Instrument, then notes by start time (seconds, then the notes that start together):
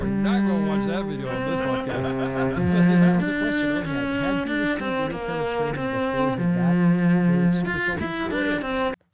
cello
0.01 G3
1.25 C4
1.93 C3
2.56 F3
3.20 D4
3.84 C#4
4.47 D4
4.79 C4
5.10 A#3
5.75 C4
6.37 F3
7.65 F4
8.00 E4
8.30 D4
8.61 C4